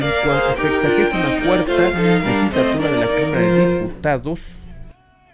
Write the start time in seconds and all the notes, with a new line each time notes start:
0.00 A#3 A#4 D5 F5
0.27 G#4 C5
0.55 D#4 G4 A#4 G5
0.83 D4 F4
1.10 C4 D#4 D#5
1.39 A#3 D5
1.66 A3 F4 C5 F5
1.94 F3 D#4 A4
2.21 G3 D4 A#4
2.51 A3 C4 C5 D#5
2.75 A#3 D4 A#4
2.81 D5
3.07 D#4
3.33 F3 F4 C5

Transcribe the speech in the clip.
sexagésima cuarta legislatura de la Cámara de Diputados,